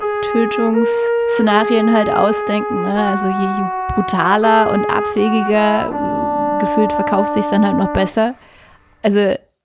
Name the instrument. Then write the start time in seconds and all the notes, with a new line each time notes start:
trombone
0.00 G#4
0.73 A#4
1.46 G#4
2.96 F#4
4.41 G#4
5.15 F#4
5.53 E4
5.91 D4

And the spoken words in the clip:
Tötungsszenarien halt ausdenken. Ne? Also je, je brutaler und abwegiger gefühlt verkauft sich dann halt noch besser. Also